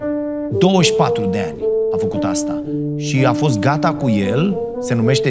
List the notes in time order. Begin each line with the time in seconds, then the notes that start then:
0.00 D4
0.53 G3
0.79 A3
1.04 A#3
1.60 A3
2.13 D4
2.64 D3
3.17 D4
3.97 C#4
4.22 B3
4.51 A#3
4.73 B3
5.01 A3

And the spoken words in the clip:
24 de ani a făcut asta și a fost gata cu el, se numește